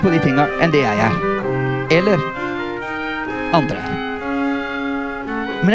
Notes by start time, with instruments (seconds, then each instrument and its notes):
0.00 double bass B3, clarinet D4, trumpet D5, oboe G5
0.27 clarinet G4, oboe F5
0.48 double bass C4, oboe D#5
0.71 double bass G#3, clarinet G#4, trumpet C5
0.95 double bass F3, oboe D5
1.17 double bass G3, clarinet G4, trumpet B4
1.41 double bass C3, clarinet D#4, trumpet G4, oboe C5
1.85 clarinet G4, trumpet C5, oboe D#5
1.92 double bass C4
2.33 double bass D4, clarinet F4, oboe F5
2.58 trumpet A#4
2.79 double bass D#4, clarinet D#4, oboe G5
3.27 double bass C4, trumpet G#4, oboe G#5
3.73 double bass G#3, clarinet C4, oboe F#5
4.18 double bass C#4, clarinet C#4, oboe F5
5.25 double bass A3, trumpet A4, oboe F#5
5.45 double bass G#3, trumpet B4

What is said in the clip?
på de tingene enn det jeg er. Eller andre er. Men